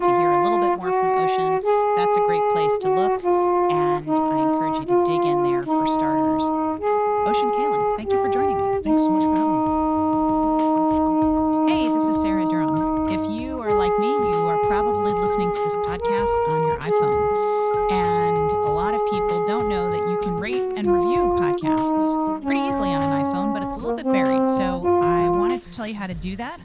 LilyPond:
\new Staff \with { instrumentName = "saxophone" } { \time 4/4 \tempo 4 = 75 f'4 fis'4 gis'4. fis'8 | f'4 dis'4 f'4 dis'4~ | dis'8 gis'4. g'4 dis'4~ | dis'1~ |
dis'4 gis'2. | ais'4 gis'2.~ | gis'4. fis'8 f'4 dis'4 | cis'4.~ cis'16 ais16 c'4 f'4 | }